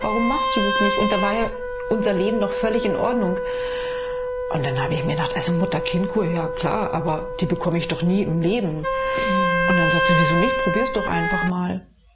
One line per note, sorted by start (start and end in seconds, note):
0.00 1.50 C5
1.50 8.81 B4
8.83 11.11 C5
11.11 11.50 G#4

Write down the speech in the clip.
Warum machst du das nicht? Und da war ja unser Leben doch völlig in Ordnung. Und dann habe ich mir gedacht, also Mutter-Kind-Kur, ja klar, aber die bekomme ich doch nie im Leben. Mhm. Und dann sagt sie, wieso nicht? Probier's doch einfach mal.